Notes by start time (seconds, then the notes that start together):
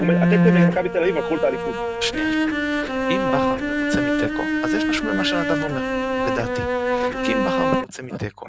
0.00 F3
0.73 A#3
2.13 D#4
2.50 D4
2.87 C4
3.59 D4
4.28 D#4
4.99 D4
5.69 C4
6.40 B3
7.12 C4